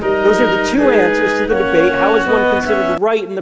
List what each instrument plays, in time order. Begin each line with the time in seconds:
0.00 tuba G3, cello D#4, oboe A#4, clarinet D#5
0.77 tuba G#3, oboe G#4, clarinet B4
1.48 tuba A#3, cello C#4, oboe F#4, clarinet C#5
2.26 cello B3, tuba B3, clarinet D#5
2.64 cello C#4, clarinet E5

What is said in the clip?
Those are the two answers to the debate how is one considered right in the